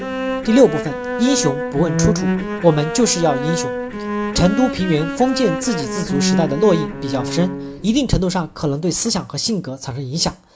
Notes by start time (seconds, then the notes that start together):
0.00 C4
0.46 B3
0.64 A3
0.87 B3
1.75 E3
2.17 F#3
2.40 G#3
2.62 A#3
3.04 B3
3.92 G#3
4.34 C#4
4.79 D#4
4.97 C#4
5.22 C4
5.63 A#3
5.84 G#3
6.08 F#3
6.47 G#3
6.91 C#3